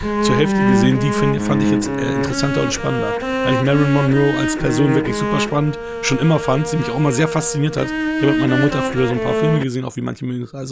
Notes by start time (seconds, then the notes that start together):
0.01 G#3
0.44 G3
0.93 G#3
1.37 G#2
1.85 C#3
2.29 C#4
2.76 A#3
3.21 C4
3.66 C#4
4.12 D#4
4.59 D#3
5.07 G#3
5.48 A#3
7.79 D#4
8.48 D4
8.70 C4
8.93 A#3
9.14 A3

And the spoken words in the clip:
zur Hälfte gesehen. Die find, fand ich jetzt äh, interessanter und spannender, weil ich Marilyn Monroe als Person wirklich super spannend schon immer fand, sie mich auch mal sehr fasziniert hat. Ich habe mit meiner Mutter früher so ein paar Filme gesehen, auch wie manche heißt